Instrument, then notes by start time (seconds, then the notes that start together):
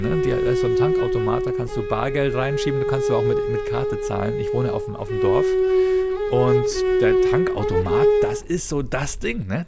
viola
0.00 F#4
1.67 G#4
5.08 F#4
6.16 G#4
6.73 F#4
7.58 G#4
7.70 A4
7.85 G#4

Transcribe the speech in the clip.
Ne? Da ist so ein Tankautomat, da kannst du Bargeld reinschieben, du kannst aber auch mit, mit Karte zahlen. Ich wohne auf dem, auf dem Dorf. Und der Tankautomat, das ist so das Ding, ne?